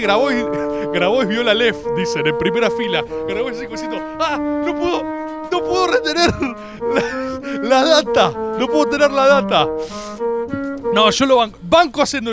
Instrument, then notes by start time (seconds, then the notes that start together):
bassoon
0.00 D3
1.82 A#3
3.07 D#3
3.70 D#4
4.32 D4
4.91 D#4
5.52 D#3
6.17 G#3
6.78 A#3
7.09 C4
7.40 C#4
7.72 C4
8.04 A#3
8.32 A3
8.65 A#3
8.97 G#3
9.28 G3
9.55 D#3
9.89 G#3
10.17 A#3
10.46 C#4
10.82 A#3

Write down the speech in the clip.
grabó y, grabó y vio la LEF, dicen, en primera fila. Grabó ese cosito. ¡Ah! ¡No puedo! ¡No puedo retener la, la data! ¡No puedo tener la data! No, yo lo banco, banco haciendo